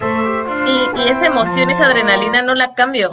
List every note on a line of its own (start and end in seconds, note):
0.00 0.47 A3
0.00 0.23 A4
0.00 0.72 C5
0.00 0.47 E5
0.24 0.45 G4
0.45 0.95 D4
0.45 0.93 F4
0.45 0.97 F5
0.72 0.95 B4
0.95 1.40 C4
0.95 1.42 E4
0.95 1.89 C5
0.95 1.45 G5
1.40 1.88 F3
1.40 2.37 F4
1.40 1.90 A5
1.89 2.37 A#3
1.89 2.37 D5
1.89 2.37 A#5